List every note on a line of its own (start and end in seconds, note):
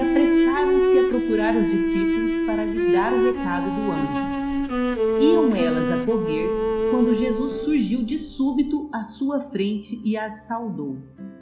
0.00 0.54 E4
0.54 1.10 F#4
1.12 2.76 E4
2.76 3.04 F4
3.06 3.34 F#4
3.34 4.69 C#4
4.69 4.96 B3
4.96 5.52 A3
5.57 6.08 B3
6.08 7.74 A3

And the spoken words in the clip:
apressaram-se a procurar os discípulos para lhes dar o recado do anjo. Iam elas a correr quando Jesus surgiu de súbito à sua frente e as saudou.